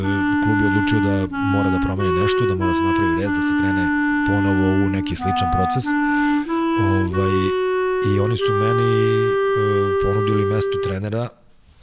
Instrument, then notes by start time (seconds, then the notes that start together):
clarinet
0.01 D4
1.29 C#4
1.96 F#4
2.57 E4
3.22 D4
5.17 B3
5.82 D4
6.45 E4
7.10 F#4
8.37 G4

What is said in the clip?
klub je odlučio da mora da promeni nešto, da mora da se napravi rez, da se krene ponovo u neki sličan proces. Ovaj, I oni su meni e, ponudili mesto trenera,